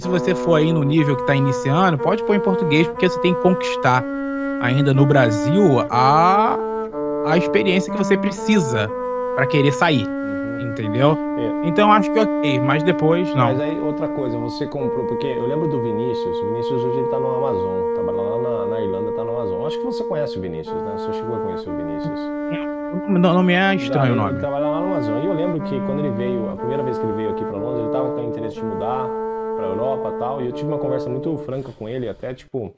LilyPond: \new Staff \with { instrumentName = "bassoon" } { \time 4/4 \tempo 4 = 61 b,4 b4 ais4 b4 | cis'4 d'4 a4 d4 | g8 a8 b4 cis'4 d'4~ | d'2. ais4~ |
ais1~ | ais4 a4 d'2 | cis'4 d'4 g4 a4 | d4 a2 d4 | }